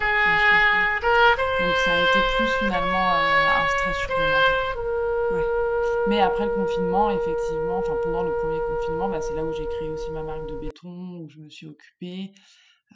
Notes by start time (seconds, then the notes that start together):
0.00 G#4
1.02 A#4
1.37 C5
2.71 C#5
4.08 C5
4.75 A#4